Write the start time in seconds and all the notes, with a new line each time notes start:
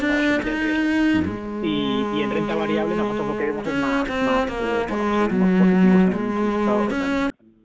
0.00 D4
0.42 D#4
1.25 G#3
3.64 C#4
4.08 C4
4.47 A#3
4.89 G#3
5.30 F#3
6.12 G#3
6.90 C#4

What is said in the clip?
asumir el riesgo. y, en renta variable nosotros lo que vemos es más, más eh, bueno, pues seguimos positivos en, Estados, en,